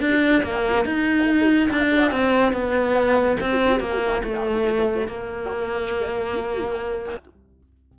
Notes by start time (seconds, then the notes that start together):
0.00 D4
0.43 A#3
0.85 D#4
1.70 D4
2.11 C4
2.52 B3
3.40 C4
3.80 A#3
4.23 A3
5.07 A#3